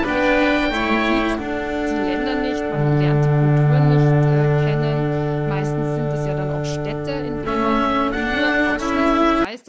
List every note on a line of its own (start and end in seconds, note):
0.00 0.70 B3
0.00 0.71 D4
0.00 0.67 B4
0.07 1.37 G5
0.70 1.37 A3
0.70 1.38 E4
0.70 1.37 C#5
1.37 7.45 D4
1.37 2.72 D4
1.37 9.45 A4
1.37 7.43 F#5
2.72 7.44 D3
7.45 8.13 A3
7.45 8.13 C#4
7.45 8.11 E5
8.11 8.78 D4
8.11 8.79 D4
8.11 8.78 F#5
8.78 9.45 C#4
8.78 9.45 E4
8.78 9.45 E5